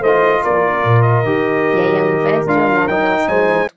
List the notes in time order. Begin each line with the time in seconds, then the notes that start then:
0.00 A3 C5 D#5
0.06 F4
0.43 A#3 A#4 D5
0.84 A#2
1.02 D#5
1.23 D#3 G4
2.46 D4 F4 F5
2.87 D#4 G5
3.28 G#3 C5 G#5